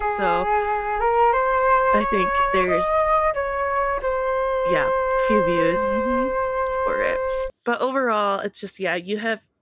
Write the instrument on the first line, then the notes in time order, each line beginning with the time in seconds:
flute
0.00 G#4
1.00 A#4
1.32 C5
1.99 C#5
2.67 D#5
3.34 C#5
4.02 C5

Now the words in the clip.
So I think there's yeah, a few views hmm for it. But overall, it's just yeah, you have